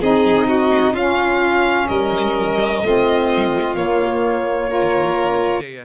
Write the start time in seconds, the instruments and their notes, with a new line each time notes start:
0.00 tuba C4, saxophone D#4, violin G#4 D#5
0.47 violin F#4
0.93 tuba C#4, saxophone C#4, violin F4 F5
1.88 tuba G3, violin A#4 D#5
2.81 tuba A3, saxophone C4, violin F4
3.75 tuba A#3, saxophone A#3, violin C#5
4.68 saxophone F4, violin A#4